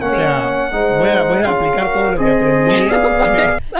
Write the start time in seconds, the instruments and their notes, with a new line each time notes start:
0.00 tuba A#3, trombone C#4, horn C#5, trumpet F#5
0.71 tuba G#3, trombone D#4, horn C5
1.44 tuba C#4, trombone F4, horn G#4, trumpet F5
1.79 trombone F#4, horn A#4
2.16 tuba C4, trombone G#4, horn C5, trumpet D#5
2.87 tuba B3, horn D5, trumpet F5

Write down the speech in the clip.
O Sí. sea, voy a, voy a aplicar todo lo que aprendí. Por eso.